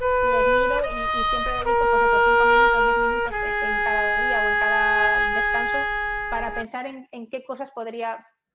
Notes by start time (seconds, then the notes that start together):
0.00 B4
0.82 D#5
1.64 A#4
3.31 G#4